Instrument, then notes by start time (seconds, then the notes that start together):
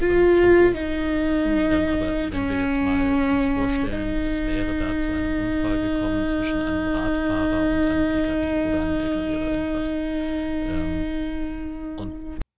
viola
0.00 F4
0.74 D#4
2.32 C#4
3.90 D#4